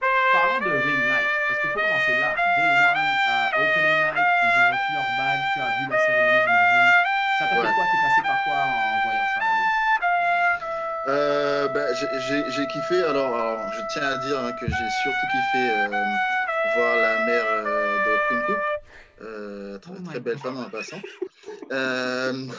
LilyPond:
\new Staff \with { instrumentName = "trumpet" } { \time 4/4 \tempo 4 = 102 c''4 d''2 dis''4 | f''4 g''4 dis''4 f''4 | g''2 dis''4 f''4 | g''4 a''4 g''2 |
a''4 f''4 e''2~ | e''1~ | e''4 fis''4 g''4 fis''4 | e''2 d''2 | }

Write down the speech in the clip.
parlons de Ring Night. Parce qu'il faut commencer là. Day one, uh, Opening Night. Ils ont reçu leur bague. Tu as vu la cérémonie, j'imagine. Ça t'a fait quoi? Tu es passé par quoi en, voyant ça? Là, vas-y. Ben, J'ai kiffé. Alors, je tiens à dire hein, que j'ai surtout kiffé voir la mère de Queen Cook. très, oh très belle femme en passant.